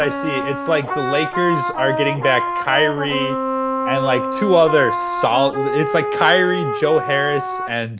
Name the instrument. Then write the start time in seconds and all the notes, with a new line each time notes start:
trombone
0.00 C#4
0.89 F#4
1.33 F4
1.74 D#4
2.22 F4
2.66 D#4
2.97 C#4
3.09 C4
4.66 F4
5.30 C#4
5.52 G#4
6.83 F#4